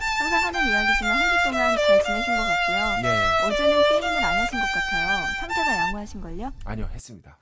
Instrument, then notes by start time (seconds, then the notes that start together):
violin
0.00 A5
0.53 G5
1.02 F5
1.52 E5
1.76 D5
2.04 F5
3.03 E5
3.50 D5
4.01 F5
4.51 G5
5.48 A5